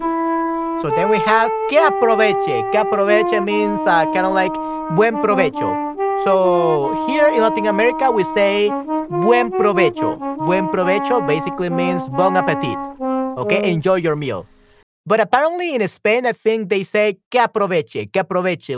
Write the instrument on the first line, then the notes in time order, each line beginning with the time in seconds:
saxophone
0.00 E4
0.87 A4
1.74 G4
3.04 F4
3.46 D#4
5.08 D4
5.28 C4
5.51 D4
5.94 G4
6.38 F4
6.78 D#4
8.62 C#4
8.84 D#4
9.07 F4
9.48 F#4
9.69 F4
9.93 D#4
10.16 C#4
10.36 D#4
10.76 C#4
11.66 C4
12.07 C#4
12.97 C4
13.38 G#3